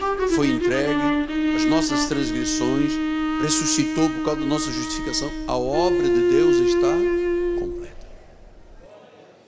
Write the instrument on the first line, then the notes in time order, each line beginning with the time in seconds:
viola
0.00 G4
0.19 F#4
0.29 E4
0.42 D#4
0.61 F4
0.73 D#4
0.84 D4
1.28 D#4
1.88 D4
2.11 D#4
5.72 F4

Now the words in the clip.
foi entregue, as nossas transgressões, ressuscitou por causa da nossa justificação. A obra de Deus está completa.